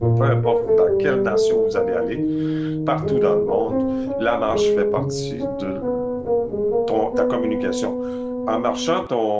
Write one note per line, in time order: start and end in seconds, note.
0.01 0.43 A#2
0.43 0.65 A#3
0.66 0.87 A3
0.87 1.30 G3
1.30 1.73 A3
1.73 2.14 A#3
2.14 3.00 D#3
3.03 3.46 G#3
3.47 3.69 A#3
3.70 4.06 C4
4.06 4.50 C#4
4.52 4.95 G#3
4.96 5.39 C#3
5.39 5.81 C#4
5.81 6.24 B3
6.26 6.47 A#3
6.51 6.71 G#3
6.71 7.11 A#3
7.11 9.05 B3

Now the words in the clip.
Peu importe dans quelle nation vous allez aller, partout dans le monde, la marche fait partie de ta communication. En marchant,